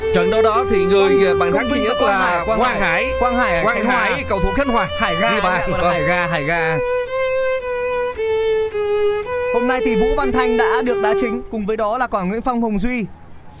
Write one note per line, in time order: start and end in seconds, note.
0.00 0.53 A4
0.53 1.59 G4
1.59 2.14 D5
2.17 4.32 C5
4.32 4.60 B4
4.62 4.88 C#5
4.88 5.42 D5
5.42 6.51 C5
6.54 7.06 B4
7.06 7.60 C5
7.60 8.15 B4
8.16 8.71 A4
8.72 9.25 G#4
9.25 9.78 B4
9.78 10.19 A4
10.20 10.31 G4
10.31 10.86 A4
10.87 11.42 G4